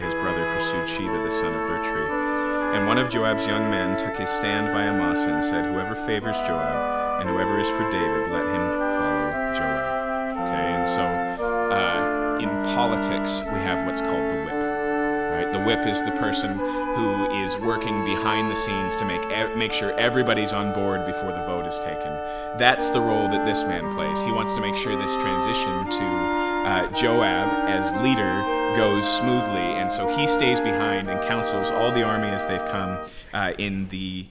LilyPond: <<
  \new Staff \with { instrumentName = "flute" } { \time 4/4 \tempo 4 = 58 b'4 cis''4 d''4 e''4 | fis''2 e''8 d''8 c''4 | d''4 e''4 f''4 d''4 | e''2 fis''2 |
gis''4 a''2 fis''4~ | fis''2 g''4 ais''4 | a''4 ais''4 g''2 | f''2 dis''2 | }
  \new Staff \with { instrumentName = "oboe" } { \time 4/4 gis'4 a'4. gis'8 a'4~ | a'2 b'4 a'4~ | a'8 g'4. a'4 f'4 | ais'4 a'2. |
b'4 cis''2 d''4~ | d''1 | dis''4 f''4 ais'4 c''4~ | c''4 ais'8 gis'8 g'2 | }
  \new Staff \with { instrumentName = "clarinet" } { \time 4/4 e'2 d'4 e'4 | d'2 b4 e'4 | d'4 c'2 ais8 d'8~ | d'4 cis'4 d'2~ |
d'4 e'4 a'2~ | a'2 d'4 g'4~ | g'4 f'4 dis'2~ | dis'4 d'4 ais2 | }
  \new Staff \with { instrumentName = "bassoon" } { \time 4/4 e4 a4 b4 cis'4 | d'2 gis4 a4 | b4 c'4 f4 ais8 a8 | g4 a4 d4 d'8 cis'8 |
b4 a2 d'4~ | d'2 ais8 a8 g4 | c'4 d'4 dis'8 d'8 c'8 ais8 | gis4 ais4 dis2 | }
>>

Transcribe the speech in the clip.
his brother, pursued Sheba, the son of Bichri. And one of Joab's young men took his stand by Amasa and said, Whoever favors Joab, and whoever is for David, let him follow Joab. Okay, and so uh, in politics, we have what's called the whip. Right? The whip is the person who is working behind the scenes to make, make sure everybody's on board before the vote is taken. That's the role that this man plays. He wants to make sure this transition to uh, Joab as leader goes smoothly, and so he stays behind and counsels all the army as they've come uh, in, the,